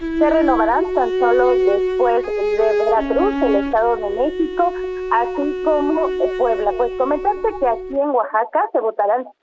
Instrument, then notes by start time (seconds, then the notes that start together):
viola
0.00 E4
0.72 F#4
2.23 G#4
2.97 C#4
3.77 F#4